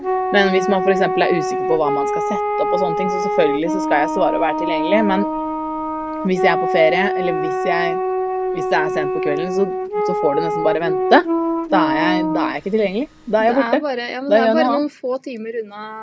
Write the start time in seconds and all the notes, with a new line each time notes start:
0.00 F#4
1.80 G#4
3.60 D#4
6.30 F#4
9.88 G#4
10.79 F#4
11.21 E4
11.66 D#4